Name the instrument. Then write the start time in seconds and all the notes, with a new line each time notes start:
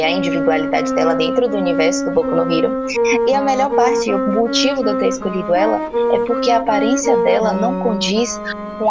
bassoon
0.00 C#4
0.73 C4
1.43 C#4
2.20 C4
2.93 A#3
3.30 G#3
3.68 A#3
4.06 C4
4.43 C#4
4.80 C4
5.20 G#3
5.54 D#4
5.92 A#3
6.27 C4
6.66 C#4
7.02 A#3
7.40 F#3
8.13 G#3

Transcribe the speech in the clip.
é a individualidade dela dentro do universo do Boku no Hero. E a melhor parte, o motivo de eu ter escolhido ela, é porque a aparência dela não condiz com